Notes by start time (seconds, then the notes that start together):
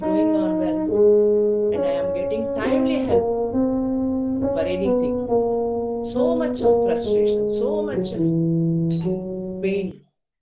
0.01 D#4
0.89 G#3
1.74 C#4
2.64 C4
3.09 A#3
3.52 C4
4.41 C#4
4.84 B3
5.28 A#3
6.15 B3
6.61 A#3
7.04 G#3
7.94 F#3
8.15 E3
9.03 F#3